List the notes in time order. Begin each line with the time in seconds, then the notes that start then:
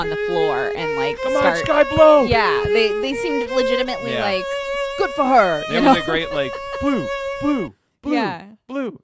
0.02 G#4
0.76 A#4
1.17 C5
1.53 C#5
2.30 G#4
3.10 A#4
3.47 C5
3.85 C#5
5.39 D#5
6.19 C#5